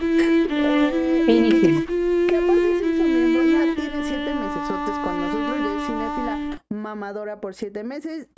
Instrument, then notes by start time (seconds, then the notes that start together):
viola
0.00 E4
0.49 D4
0.91 E4
1.88 F4
2.82 E4
3.76 D4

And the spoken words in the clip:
Eh, que, aparte se hizo miembro, ya tiene siete mesesotes con nosotros, ya es cinéfila mamadora por siete meses.